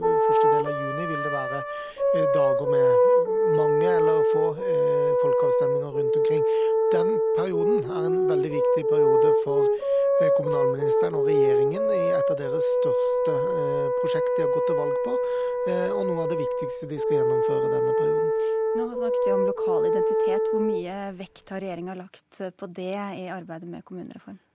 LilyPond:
\new Staff \with { instrumentName = "horn" } { \time 4/4 \tempo 4 = 92 a'4 d''2 cis''4 | b'4 a'2 b'4~ | b'4 a'2~ a'8 gis'8 | fis'4 b'8 a'4 gis'8 cis''4 |
b'8 a'8 gis'4 cis''4 b'4~ | b'1~ | b'2 a'2~ | a'4 b'4 a'2 | }